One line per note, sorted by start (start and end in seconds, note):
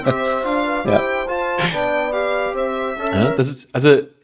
0.00 0.42 C4
0.00 0.43 G4
0.00 0.65 C5
0.00 0.44 E5
0.43 0.85 D4
0.43 0.84 F4
0.43 0.87 F5
0.65 0.86 B4
0.84 1.26 E4
0.84 1.26 G4
0.84 1.71 C5
0.84 1.27 G5
1.26 1.69 F4
1.26 1.70 F4
1.26 1.70 A5
1.71 2.53 B3
1.71 2.12 D4
1.71 2.54 D5
1.71 2.12 G5
2.12 2.96 G4
2.12 2.54 F5
2.53 2.95 C4
2.53 2.96 C5
2.53 3.38 E5
2.97 3.38 C#4
2.97 3.20 A4
2.97 3.38 E5
3.22 3.38 A#4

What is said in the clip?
ja. ja. Das ist, also